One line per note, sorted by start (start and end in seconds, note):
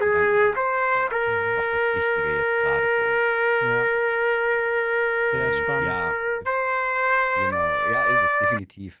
0.00 0.54 G#4
0.56 1.09 C5
1.11 6.45 A#4
6.45 7.51 C5
7.51 8.58 D5